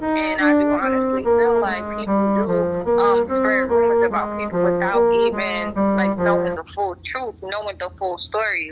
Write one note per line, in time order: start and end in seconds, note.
0.00 0.39 D#4
0.39 0.80 D4
0.80 1.21 C4
1.24 1.64 A#3
1.64 2.05 G#3
2.05 2.46 G3
2.46 2.84 F3
2.84 3.25 A#3
3.28 3.68 C4
3.68 4.09 A#3
4.09 4.50 G#3
4.51 4.91 F3
4.91 5.31 A#3
5.31 5.72 G#3
5.75 6.16 G3
6.16 6.56 F3